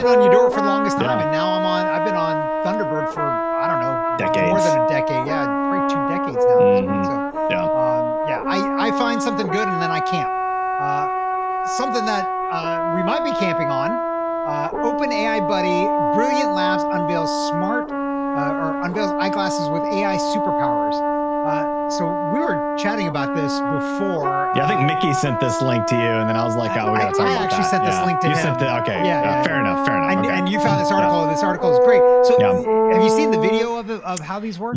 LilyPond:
\new Staff \with { instrumentName = "trombone" } { \time 4/4 \tempo 4 = 57 b8 cis'8 dis'2 e'4 | dis'4 cis'4 b8 cis'8 dis'4 | cis'4 fis'2. | e'2 d'2~ |
d'4 cis'4 d'2~ | d'2 cis'4 fis'4 | e'4. fis'16 g'16 fis'4 e'8 d'8 | cis'4 d'4 b4 a4 | }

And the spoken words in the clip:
in on Eudora for the longest time, Yeah. and now I'm on. I've been on Thunderbird for I don't know, Decades. more than a decade. Yeah, probably two decades now at this point. Mhm. So Yeah. um, yeah, I I find something good and then I camp. Uh, something that uh, we might be camping on. Uh, Open AI Buddy, Brilliant Labs unveils smart uh, or unveils eyeglasses with AI superpowers. Uh, so we were chatting about this before. Yeah, I think uh, Mickey sent this link to you, and then I was like, "Oh, we got to talk I about that." I actually that." sent this Yeah. link to you Sent him. the, okay, Yeah, yeah, yeah, fair yeah. enough, fair enough. and, okay. and you found this article. This article is great. So, have you seen the video of of how these work?